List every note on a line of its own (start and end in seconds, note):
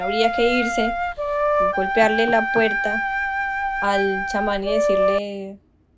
0.00 1.15 F5
1.17 1.72 D5
1.72 4.61 G5
4.62 5.18 D5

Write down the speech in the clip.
habría que irse y golpearle la puerta al chamán y decirle